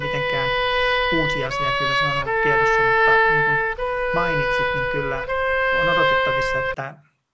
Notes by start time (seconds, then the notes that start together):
0.00 B4
1.49 C#5
2.25 A4
3.78 B4
5.27 C5